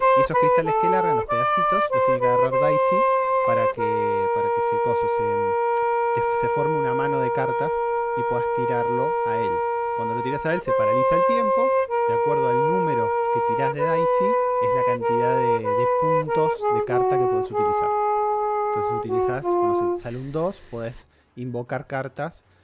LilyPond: \new Staff \with { instrumentName = "saxophone" } { \time 4/4 \tempo 4 = 96 c''8 b'8 a'4 d''4 c''8 b'8 | c''2 ais'2~ | ais'1~ | ais'1~ |
ais'4 c''2 ais'4~ | ais'2 b'2 | ais'4 b'4 ais'8 gis'8 fis'4 | gis'2~ gis'8 fis'8 f'4 | }